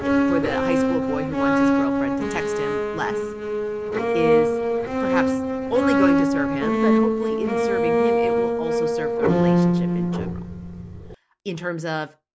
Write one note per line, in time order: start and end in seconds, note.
0.00 0.44 C#4
0.46 1.32 C4
1.32 2.20 C#4
2.20 3.96 G#3
3.98 4.86 A#3
4.86 5.73 C4
5.73 6.61 C#4
6.61 7.47 A3
7.47 9.24 A#3
9.26 10.14 F3